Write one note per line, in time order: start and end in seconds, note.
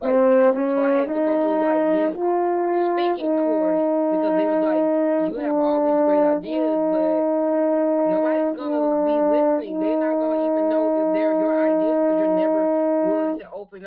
0.02 0.54 C4
0.54 1.06 C#4
1.06 2.13 D#4
2.14 3.19 F4
3.19 5.33 D#4
5.35 6.42 D4
6.42 8.57 D#4
8.58 9.64 D4
9.64 13.39 D#4